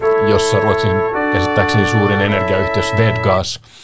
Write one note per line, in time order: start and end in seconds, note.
0.00 1.12 A3
0.00 1.12 E4
0.00 3.38 A4
0.00 1.14 C#5
1.12 2.26 D4
1.12 2.25 F#4
1.12 2.27 D5
2.26 3.38 C#4
2.26 3.38 E4
2.26 3.38 E5